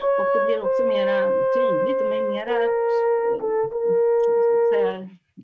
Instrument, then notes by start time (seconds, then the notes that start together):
horn
0.00 C#5
0.62 C5
2.46 A#4
3.39 A4
3.71 A#4